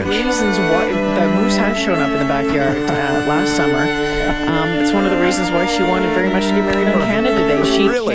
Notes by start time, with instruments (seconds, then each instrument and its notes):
0.00 cello B3, viola D4, violin B4 F#5
0.45 cello A3
0.91 cello G3, violin E5
1.74 cello A3, viola C#4, violin A4
2.59 cello D3, viola D4, violin F#5
4.52 cello D4, violin F5
4.93 cello C4
5.38 cello A#3, violin A#4
5.81 cello A3
6.23 cello G3, violin E5
7.10 cello A3, viola C#4, violin A4
7.54 violin G4